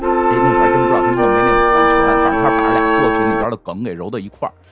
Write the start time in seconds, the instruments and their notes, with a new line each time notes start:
0.00 bassoon C4, clarinet F4, oboe A4, flute A5
1.15 bassoon A#3, oboe D5, flute G5
1.72 clarinet E4
2.31 bassoon A3, oboe C#5